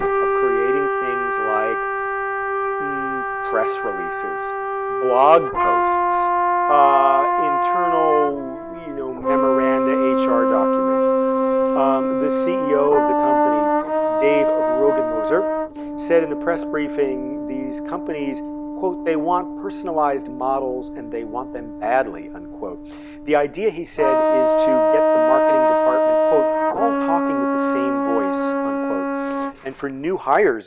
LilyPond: \new Staff \with { instrumentName = "trombone" } { \time 4/4 \tempo 4 = 65 g'1~ | g'2 f'2~ | f'4 e'4 c'2~ | c'2 d'4 dis'4~ |
dis'4 d'2.~ | d'1~ | d'2 dis'2~ | dis'4 cis'2. | }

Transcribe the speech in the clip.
of creating things like mm, press releases, blog posts, uh, internal, you know, memoranda, HR documents. Um, the CEO of the company, Dave Rogenmoser, said in the press briefing these companies quote they want personalized models and they want them badly unquote the idea he said is to get the marketing department quote all talking with the same voice unquote and for new hires